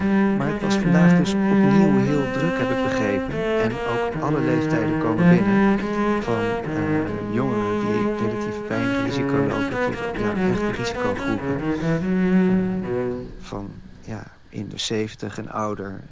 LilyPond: \new Staff \with { instrumentName = "cello" } { \time 4/4 \tempo 4 = 145 g4 gis8 g8 f4 g4~ | g4 c'2. | a4 ais4 dis2~ | dis8 f8 g4 gis4 ais4 |
dis4 gis2.~ | gis4 cis'4 cis4 cis'8 b8 | ais8 gis8 fis8 gis8 ais8 b8 cis'8 cis8 | dis8 e8 fis2 b,4 | }